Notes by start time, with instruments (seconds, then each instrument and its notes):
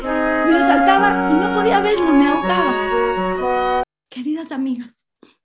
0.00 bassoon C4, clarinet D#4, oboe G#4, flute D#5
0.48 clarinet C#4, bassoon C#4, flute F5
0.95 bassoon F#3, oboe A#4, flute F#5
1.91 bassoon C#3, clarinet F4, oboe C#5, flute G#5
2.41 bassoon F#3, clarinet F#4, flute A#5
2.65 bassoon G#3
2.90 bassoon A#3
3.15 bassoon F#3
3.36 bassoon B3, oboe D#5, flute F#5